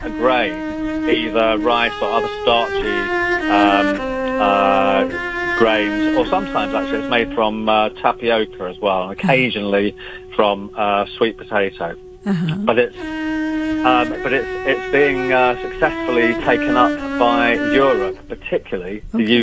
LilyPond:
\new Staff \with { instrumentName = "cello" } { \time 4/4 \tempo 4 = 106 dis'2. gis'4~ | gis'8 g'8 f'4 dis'8 d'8 c'4~ | c'4 f'4 dis'4 cis'4~ | cis'4 fis'2.~ |
fis'1~ | fis'2. dis'4~ | dis'4 fis'2. | e'4 d'4 cis'4 d'8 fis'8 | }